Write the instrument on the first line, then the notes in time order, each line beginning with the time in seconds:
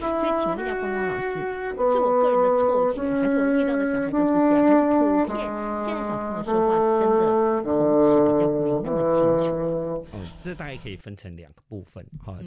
bassoon
0.00 E4
0.57 F#4
1.76 B3
2.95 C#4
4.11 D4
5.27 G#3
6.45 A3
7.63 D3
8.83 E3